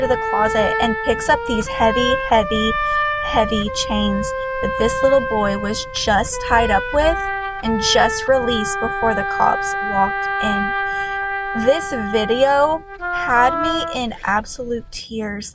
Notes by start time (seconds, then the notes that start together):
0.00 A4
1.30 A#4
1.65 C5
2.32 D5
3.65 C5
6.32 B4
6.98 G4
7.63 A4
8.32 G4
12.99 F4
13.33 E4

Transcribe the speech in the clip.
to the closet and picks up these heavy, heavy, heavy chains that this little boy was just tied up with and just released before the cops walked in. this video had me in absolute tears.